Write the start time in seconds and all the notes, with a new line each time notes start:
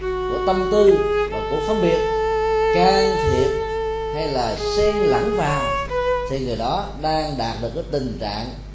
0.00 F#4
0.89 G#4
1.30 A4
4.57 G#4
5.45 C#5
5.89 B4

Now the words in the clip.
của tâm tư và của phân biệt can thiệp hay là xen lẫn vào thì người đó đang đạt được cái tình trạng